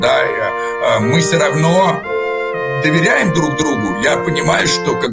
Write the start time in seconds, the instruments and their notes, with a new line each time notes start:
0.00 tuba A#3, trombone F4, horn A#4, trumpet D5
1.00 tuba G3, trombone G4, trumpet D#5
2.03 tuba A3, trombone F4, horn C5, trumpet F5
2.53 trumpet D#5
3.02 tuba A#3, trumpet D5
3.56 horn A#4
4.05 tuba F3, trumpet C5
4.57 horn A4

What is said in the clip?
да, а, мы все равно доверяем друг другу. Я понимаю, что как